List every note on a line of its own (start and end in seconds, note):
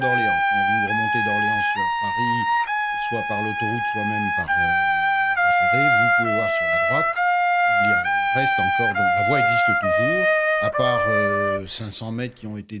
0.00 0.87 G5
0.87 1.76 G#5
1.76 2.65 A#5
2.66 4.45 G#5
4.47 5.36 G5
5.36 6.24 F5
6.24 7.14 E5
7.15 8.04 F5
8.04 8.93 G5
8.94 9.82 F5
9.82 10.71 D#5
10.73 11.63 D5